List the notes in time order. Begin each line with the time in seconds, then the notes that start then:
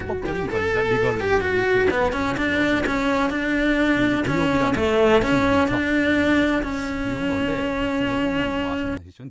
0.00 F#4
0.25 G4
0.49 A4
1.20 G4
1.40 F#4
1.90 B3
2.12 C#4
2.37 D4
2.86 C#4
3.29 D4
4.27 C#4
4.75 A3
5.22 C#4
5.68 D4
6.62 C#4